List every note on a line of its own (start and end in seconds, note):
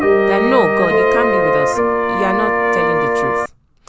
0.00 0.88 G3
0.00 0.88 G4
0.00 0.89 A#4
0.00 1.74 D#5
0.88 1.75 A3
0.88 3.46 F4
0.88 1.75 C5
1.75 3.46 A#3
1.75 3.46 A#4
1.75 3.46 D5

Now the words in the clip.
that no, God, you can't be with us. You are not telling the truth.